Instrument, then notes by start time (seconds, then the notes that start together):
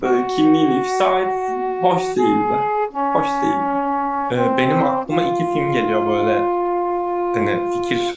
saxophone
0.01 F#4
2.15 G#4
2.90 C#4
4.33 C4
5.06 F4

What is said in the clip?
E, kimliğini ifşa etsin. Hoş değildi. Hoş değildi. Ee, benim aklıma iki film geliyor böyle hani fikir